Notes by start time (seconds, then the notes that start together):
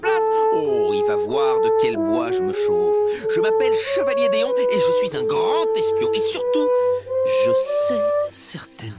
0.03 A4
0.65 G#4
1.30 A4
1.93 E4
2.25 F#4
2.52 G#4
3.21 A4
3.84 C#5
4.46 B4
5.12 A4
6.36 B4
7.05 C5
7.65 D5